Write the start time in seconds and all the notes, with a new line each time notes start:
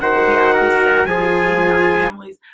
0.00 D#3 F#4 C5 F#5
0.53 A#4
1.05 F3 F4 G#4 G#5